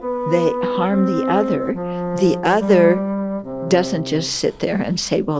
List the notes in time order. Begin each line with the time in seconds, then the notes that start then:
0.00 B3
0.88 C4
1.73 F3
2.58 G3
3.42 C3